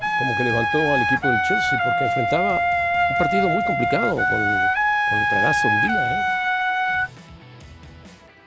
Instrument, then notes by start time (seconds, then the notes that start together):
trumpet
0.00 G#5
1.21 F#5
1.79 F5
4.17 F#5
4.75 G#5
5.88 F#5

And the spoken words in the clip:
como que levantó al equipo del Chelsea porque enfrentaba un partido muy complicado con, contra Aston Villa. ¿eh?